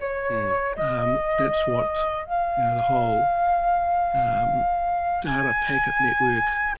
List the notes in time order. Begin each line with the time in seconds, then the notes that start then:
0.00 C#5
0.75 D#5
2.24 F5
5.25 G#5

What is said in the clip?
Hmm. Um, that's what you know the whole um, data packet network